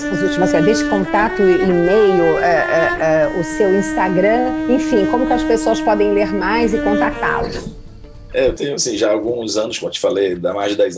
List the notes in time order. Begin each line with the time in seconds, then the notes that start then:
0.00 D4
1.04 E4
1.26 F#4
1.70 G4
2.55 F4
2.98 D#4
6.71 D4
7.11 A#3